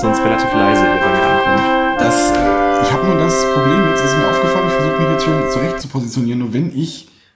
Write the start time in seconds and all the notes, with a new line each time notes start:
0.00 C4 E4 C5 G5
0.49 D4 F4
0.98 E4 G4
1.43 C4 E4
1.95 D4 F4 F5
2.42 G4 B4
2.91 C4 C5 E5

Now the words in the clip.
sonst relativ leise hier bei mir ankommt. Das, äh, ich habe nur das Problem, jetzt ist es mir aufgefallen, ich versuche mich jetzt schon zurecht zu positionieren, nur wenn ich,